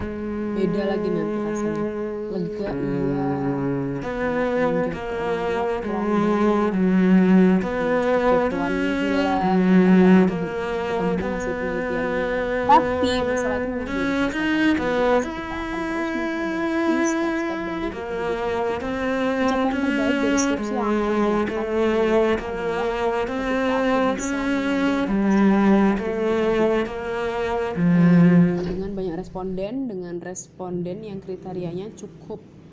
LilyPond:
\new Staff \with { instrumentName = "cello" } { \time 4/4 \tempo 4 = 67 gis2. cis4~ | cis8 b4 ais4 gis4 fis8~ | fis8 b4 cis'4 fis4 ais8~ | ais8 b2. cis'8 |
dis'8 b8 e'2. | ais4 c'4 cis'4 gis4 | a4 ais4 c'4 cis'4 | g4 a4 ais4 f4 | }